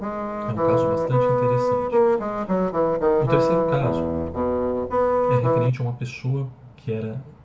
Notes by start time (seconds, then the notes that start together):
0.00 G#3
0.55 E3
1.10 B3
1.91 A#3
2.19 G#3
2.47 F#3
2.71 E3
3.00 D#3
3.25 E3
3.80 E2
4.32 B2
4.89 B3
5.42 E3